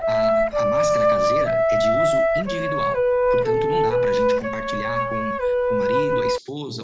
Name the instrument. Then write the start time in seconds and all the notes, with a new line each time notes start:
flute
0.00 E5
0.51 D5
1.45 E5
2.45 C#5
2.94 B4
3.44 A4
3.90 B4
4.42 C#5
5.39 B4